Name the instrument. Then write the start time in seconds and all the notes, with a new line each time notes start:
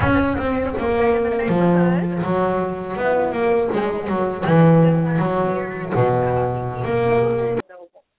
double bass
0.00 C#4
0.37 C4
0.78 A#3
1.48 F3
2.23 F#3
2.96 B3
3.32 A#3
3.72 G#3
4.07 F#3
4.46 E3
5.19 F#3
5.95 B2
6.84 A#3